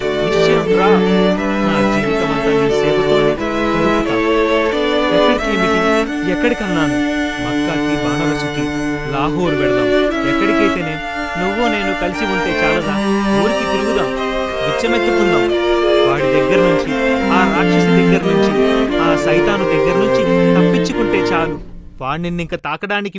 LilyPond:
<<
  \new Staff \with { instrumentName = "violin" } { \time 4/4 \tempo 4 = 89 d''4 a'8 d''8 e''2 | d''4 e''4 cis''4 d''4 | e''4 fis''2.~ | fis''2 d''4 e''4 |
f''2 g''4 ais''4~ | ais''4 dis''4 f''4 d''4 | c''4 f''2 dis''4 | d''4 c''2 ais'4 | }
  \new Staff \with { instrumentName = "violin" } { \time 4/4 fis'8 g'8 a'4 b'4 a'4~ | a'4 b'4 a'4. gis'8 | a'1~ | a'1~ |
a'2 ais'8 c''8 d''4~ | d''4 c''2 ais'8 gis'8 | g'4 c''8 ais'8 a'4 g'4 | f'8 ais'4. a'4 f'4 | }
  \new Staff \with { instrumentName = "viola" } { \time 4/4 a4 d'2 cis'4 | fis'4 e'2 d'4 | cis'4 d'2.~ | d'2 fis'4 e'4 |
d'2. g'4~ | g'2 f'2 | dis'8 d'8 c'4 d'8 c'8 ais8 c'8 | d'8 f'8 g'4 c'8 d'16 dis'16 d'4 | }
  \new Staff \with { instrumentName = "cello" } { \time 4/4 d8 e8 fis4 g4 a4 | d4 gis4 a4 b4 | a4 d'2 d4~ | d2 d'4 cis'4 |
d'2 ais8 a8 g4 | c'4. ais8 a4 ais4 | c'8 ais8 a8 g8 f4 g8 a8 | ais8 d8 dis8 c8 f4 ais,4 | }
>>